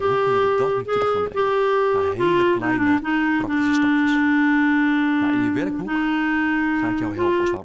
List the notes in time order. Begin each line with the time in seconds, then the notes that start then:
0.00 G4
0.85 G#4
1.34 G4
2.17 F4
2.60 D#4
2.77 D4
3.01 D#4
3.46 D4
5.84 D#4
7.14 F4